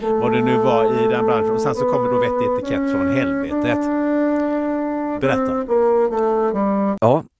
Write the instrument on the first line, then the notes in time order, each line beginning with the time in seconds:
bassoon
0.00 A3
1.74 B3
2.60 C#4
3.48 D4
5.21 C4
5.67 A#3
6.09 A3
6.52 G3